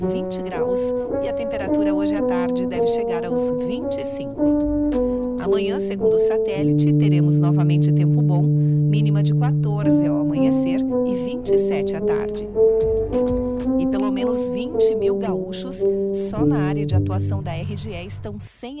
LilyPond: \new Staff \with { instrumentName = "tuba" } { \time 4/4 \tempo 4 = 110 fis4 b4 cis'4 d'4 | b4 ais4 b4 cis'4 | d'4 b4 g4 a4 | d1~ |
d2 d'4 c'4 | b4 g4 gis4 a4 | b4 c'4 b4 a8 g8 | fis4 g4 d4 g,4 | }